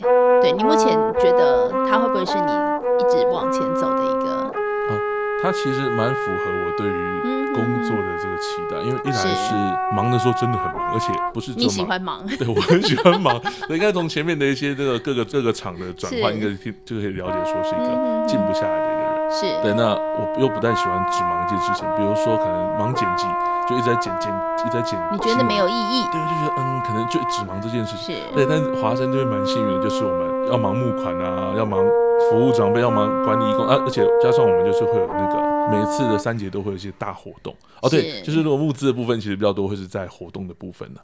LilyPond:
\new Staff \with { instrumentName = "trombone" } { \time 4/4 \tempo 4 = 53 b8 a8 b8 c'8 d'8 b8 c'4 | gis'1 | fis'4. f'8 fis'2~ | fis'2.~ fis'16 dis'8.~ |
dis'2~ dis'16 f'4 dis'8.~ | dis'16 f'4 e'4 f'4.~ f'16~ | f'16 e'8. c'2. | ais4 c'4 ais4 d'4 | }